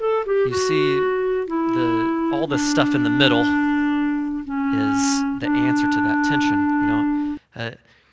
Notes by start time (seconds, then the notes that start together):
0.00 A4
0.25 G4
0.49 F#4
1.47 E4
2.47 D4
4.44 C#4
5.41 D4